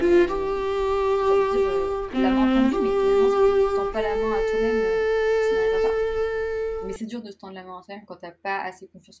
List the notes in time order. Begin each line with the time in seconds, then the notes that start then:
0.00 F4
0.28 G4
2.13 C4
2.72 G4
3.93 A4